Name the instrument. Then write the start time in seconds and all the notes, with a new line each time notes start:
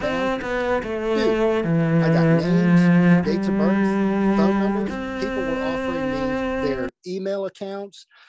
cello
0.00 C4
0.41 B3
0.83 A3
1.64 E3
2.42 F3
3.24 G3
4.89 C4